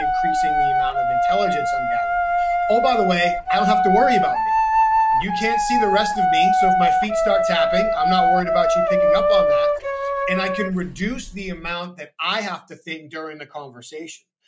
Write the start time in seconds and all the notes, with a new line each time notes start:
0.00 F#5
0.93 F5
3.43 F#5
4.32 A5
5.27 G#5
6.14 F#5
7.07 E5
7.95 F#5
8.44 E5
8.87 D5
9.82 C#5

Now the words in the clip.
increasing the amount of intelligence I'm gathering. Oh, by the way, I don't have to worry about me. You can't see the rest of me. So if my feet start tapping, I'm not worried about you picking up on that. And I can reduce the amount that I have to think during the conversation